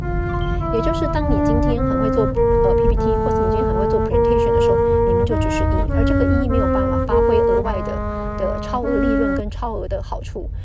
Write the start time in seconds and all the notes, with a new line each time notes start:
0.00 F4
0.59 E4
1.17 D4
1.75 C4
2.34 A#3
2.96 A3
4.10 A#3
5.28 D#4
5.87 C#4
6.48 C4
7.09 A#3
7.61 G#3
8.81 C#4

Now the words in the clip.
也就是当你今天很会做 呃 PPT，或是你今天很会做 presentation 的时候，你们就只是一，而这个一没有办法发挥额外的 的超额利润跟超额的好处。